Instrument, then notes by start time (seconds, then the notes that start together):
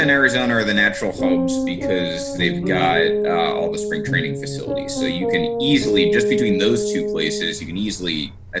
tuba
0.00 C#4
1.18 C4
1.80 C#4
2.38 F3
2.62 F#3
2.90 G#3
4.06 C#3
4.66 C#4
4.95 C4
5.21 A#3
5.80 G#3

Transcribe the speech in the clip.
and Arizona are the natural hubs because they've mm-hmm. got uh, all the spring training facilities. So you can easily, just between those two places, you can easily, I